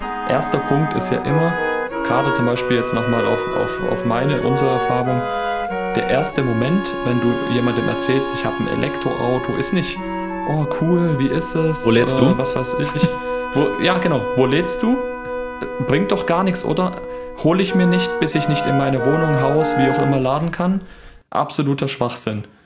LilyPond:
<<
  \new Staff \with { instrumentName = "flute" } { \time 4/4 \tempo 4 = 95 gis'2 b'4 cis''4 | dis''2 cis''4 fis''4 | f''4 fis''4 gis''2~ | gis''2.~ gis''8. ais''16~ |
ais''16 a''8 fis''2.~ fis''16~ | fis''1~ | fis''1~ | fis''4 f''4 dis''4 f''4 | }
  \new Staff \with { instrumentName = "oboe" } { \time 4/4 dis'2 gis'4 ais'4 | b'2~ b'8 ais'8 cis''4 | b'4 cis''2.~ | cis''1~ |
cis''8. b'2.~ b'16~ | b'1~ | b'1 | fis'4 b'4 fis'4 gis'4 | }
  \new Staff \with { instrumentName = "clarinet" } { \time 4/4 b2. e'4 | fis'1 | gis'4 ais'4 f'2~ | f'2.~ f'8. e'16~ |
e'8. dis'2.~ dis'16~ | dis'1~ | dis'1~ | dis'2. d'4 | }
  \new Staff \with { instrumentName = "bassoon" } { \time 4/4 gis4. fis8 e8 dis8 cis4 | b,4 dis8 e8 fis4 ais4 | gis4 fis4 cis'2~ | cis'2.~ cis'8. fis16~ |
fis8. b2.~ b16~ | b1~ | b1 | ais4 gis4 ais2 | }
>>